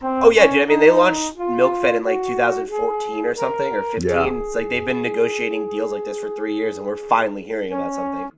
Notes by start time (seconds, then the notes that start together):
0.01 C4
0.33 C#4
0.65 D#4
1.34 F4
2.01 F#4
2.67 G#4
3.35 A#4
3.99 G#4
7.65 C#4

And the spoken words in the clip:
Oh yeah, dude. I mean, they launched MilkFed in like 2014 or something or 15. Yeah. It's like they've been negotiating deals like this for three years, and we're finally hearing about something.